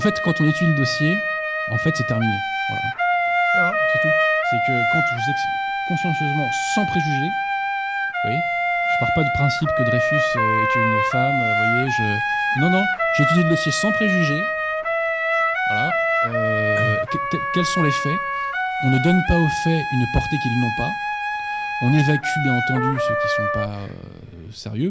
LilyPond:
\new Staff \with { instrumentName = "trumpet" } { \time 4/4 \tempo 4 = 81 dis''2. g''4 | f''4 dis''4 f''4 g''4~ | g''2. f''4~ | f''4 dis''4 c''4 f''4 |
gis''4 fis''8 e''8 dis''2 | e''4 fis''8 e''8 dis''4 cis''4~ | cis''4 fis''4 gis''2~ | gis''2 fis''8. a'16 d''4 | }